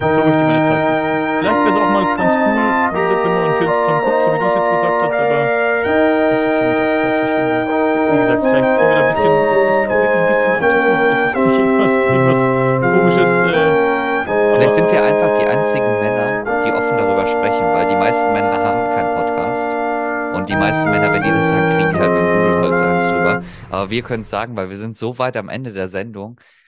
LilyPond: <<
  \new Staff \with { instrumentName = "trumpet" } { \time 4/4 \tempo 4 = 82 g''2 ais''4 a''4 | ais''2. f''4 | g''2.~ g''8 gis''16 g''16 | gis''8 ais''4 gis''4 g''4 e''8~ |
e''4. f''4 g''4 gis''8~ | gis''2~ gis''8 f''4.~ | f''1 | g''8 f''8 g''4 dis''4 f''4 | }
  \new Staff \with { instrumentName = "horn" } { \time 4/4 ais'2. dis''4~ | dis''4 d''8 c''8 d''2 | dis''2~ dis''8 ais'4 c''8~ | c''8 cis''4 c''4 ais'4 g'8~ |
g'4. gis'4 ais'4 c''8~ | c''2~ c''8 ais'4.~ | ais'1~ | ais'8 gis'8 ais'4 gis'2 | }
  \new Staff \with { instrumentName = "trombone" } { \time 4/4 dis'2 f'4 dis'8 f'8 | g'4 f'8 dis'8 f'4 ais'4~ | ais'2~ ais'8 dis'4.~ | dis'2~ dis'8 cis'4 c'8~ |
c'2~ c'8 cis'4 dis'8~ | dis'2~ dis'8 d'4.~ | d'1 | dis'4 cis'4 c'2 | }
  \new Staff \with { instrumentName = "tuba" } { \time 4/4 dis4 dis'4 d'4 c'4 | ais1 | dis'2. d'8 c'8 | ais8 gis8 g8 gis4 ais4 c'8~ |
c'8 c4 f4 ais4 gis8~ | gis2~ gis8 ais4.~ | ais1 | dis4 e4 f2 | }
>>